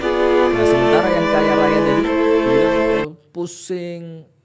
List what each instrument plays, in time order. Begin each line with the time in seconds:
0.00 cello B3, viola F4, violin G#4 D5
0.51 cello A3, violin A4
1.02 cello G#3, viola E4, violin B4
2.03 cello A3, violin A4 C5